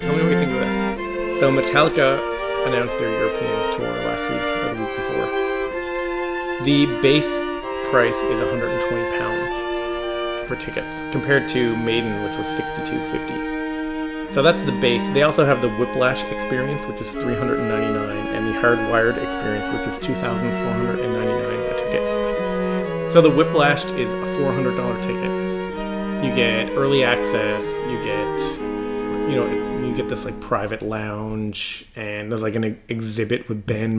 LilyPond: <<
  \new Staff \with { instrumentName = "violin" } { \time 4/4 \tempo 4 = 63 f''4 c''4 d''4 c''8 ais'8 | f''4 g''4 a''4 ais''4~ | ais''4 a''4. g''4.~ | g''2. ais''4 |
gis''2 e''4 gis''4 | fis''4 e''4 dis''2 | cis''2. dis''4 | b'4 ais'4 gis'2 | }
  \new Staff \with { instrumentName = "violin" } { \time 4/4 a'8 ais'8 c''4 ais'4 dis''4 | d''4 c''2 d''4 | c''2 d''4 ais'4~ | ais'1 |
c''2 gis'4 cis''4~ | cis''4 ais'4 b'2~ | b'4 ais'2.~ | ais'8 gis'4 g'8 dis'2 | }
  \new Staff \with { instrumentName = "viola" } { \time 4/4 c'4 f'4. g'8 a'4 | ais'4 g'4 f'2 | g'4 f'2 dis'4~ | dis'1~ |
dis'2 cis'4 e'4 | cis'4 fis'2 gis'4~ | gis'4 fis'2 dis'4~ | dis'4.~ dis'16 cis'16 b2 | }
  \new Staff \with { instrumentName = "cello" } { \time 4/4 f8 g8 a4 ais4 c'4 | d'4 e'4 f'4 d'4 | e'4 f'4 ais4 dis4~ | dis2 dis'4 g4 |
gis2 cis'2 | ais4 fis4 b8 ais8 gis8 fis8 | e4 fis2 g4 | gis4 dis4 gis,2 | }
>>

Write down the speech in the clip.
Tell me what you think of this. So Metallica announced their European tour last week or the week before. The base price is 120 pounds for tickets compared to Maiden, which was 62.50. So that's the base. They also have the Whiplash experience, which is 399, and the Hardwired experience, which is 2,499 a ticket. So the Whiplash is a $400 ticket. You get early access. You get, you know, you get this like private lounge, and there's like an exhibit with band